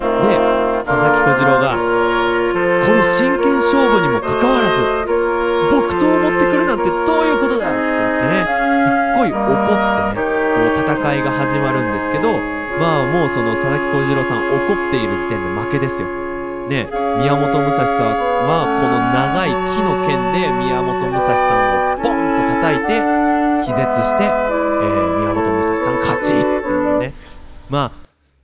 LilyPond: <<
  \new Staff \with { instrumentName = "flute" } { \time 4/4 \tempo 4 = 71 f'4 ais'8 c''8 cis''4 c''4 | cis''4 dis''4 cis''4 c''4 | cis''4 dis''4 f''4 dis''4 | cis''4 c''4. cis''4.~ |
cis''1 | f''2 fis''4 a''4~ | a''4 g''4 gis''4 fis''4 | e''4 d''4 cis''4 b'8 cis''16 d''16 | }
  \new Staff \with { instrumentName = "oboe" } { \time 4/4 c'4 f'4 ais'4 a'4 | ais'4 c''4 ais'4 a'4 | ais'4 gis'2 ais'4 | g'4 gis'2.~ |
gis'1 | cis''1~ | cis''4 d''4 a'2 | b'2 a'2 | }
  \new Staff \with { instrumentName = "clarinet" } { \time 4/4 a4 ais4 f'2~ | f'4 fis'4 f'2~ | f'4 dis'4 cis'4 ais4 | dis'2. f'4~ |
f'1 | gis'2 cis'4 fis'4~ | fis'2 e'4 d'4 | b4 e'2 fis'8 d'8 | }
  \new Staff \with { instrumentName = "bassoon" } { \time 4/4 dis4 d8 c8 ais,4 f4 | ais4 a4 ais4 f4 | ais4 c'4 cis'4 g4 | dis4 gis4 gis,4 cis4~ |
cis1 | cis'4. b8 a8 gis8 fis4~ | fis4 b4 cis'4 d'4 | gis2 a8 b8 d'8 b8 | }
>>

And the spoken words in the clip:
で佐々木小次郎がこの真剣勝負にもかかわらず木刀を持ってくるなんてどういうことだって言ってねすっごい怒ってねこう戦いが始まるんですけどまあもうその佐々木小次郎さん怒っている時点で負けですよ。ね宮本武蔵さんはこの長い木の剣で宮本武蔵さんをボンと叩いて気絶して、えー、宮本武蔵さん勝ちっていうね。まあ